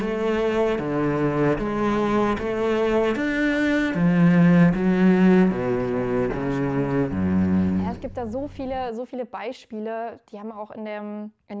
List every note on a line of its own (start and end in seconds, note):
0.00 0.79 A3
0.79 1.58 D3
1.58 2.37 G#3
2.38 3.15 A3
3.15 3.94 D4
3.94 4.73 F3
4.74 5.50 F#3
5.50 6.29 B2
6.33 7.11 C#3
7.11 7.89 F#2